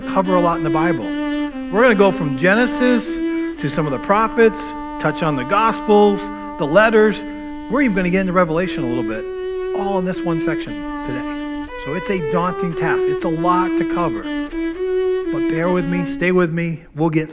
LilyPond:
\new Staff \with { instrumentName = "viola" } { \time 4/4 \tempo 4 = 118 c'8 d'8 e'4 d'4 c'4~ | c'4 d'4 e'4 d'4~ | d'1~ | d'1~ |
d'4 e'4 fis'2 | e'4 d'2 b'4 | a'8 g'8 fis'4 e'2 | d'8 e'8 fis'4 e'8. d'16 cis'4 | }